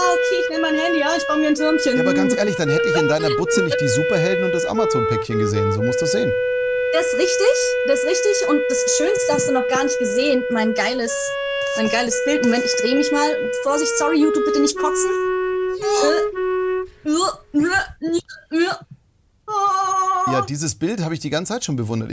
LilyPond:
\new Staff \with { instrumentName = "clarinet" } { \time 4/4 \tempo 4 = 114 b'4 cis''2 b'4~ | b'4 ais'4 gis'8 ais'8 b'4~ | b'4 a'4 gis'8 a'8 b'4~ | b'1~ |
b'1~ | b'4 cis''2 b'4~ | b'2 ais'4 gis'4 | fis'2 gis'4 fis'4 | }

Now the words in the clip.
okay, ich nehme mein Handy, ja, ich baue mir ein Türmchen. Ja, aber ganz ehrlich, dann hätte ich in deiner Butze nicht die Superhelden und das Amazon-Päckchen gesehen. So musst du es sehen. Das ist richtig, das ist richtig. Und das Schönste hast du noch gar nicht gesehen, mein geiles, mein geiles Bild. Moment, ich drehe mich mal. Vorsicht, sorry, YouTube, bitte nicht kotzen. Ja, dieses Bild habe ich die ganze Zeit schon bewundert.